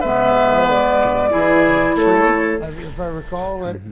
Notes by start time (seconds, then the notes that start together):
0.00 G#3 B3 B4 E5
0.69 D5
1.30 E3 E4 G#4
1.95 A3 A4 C#5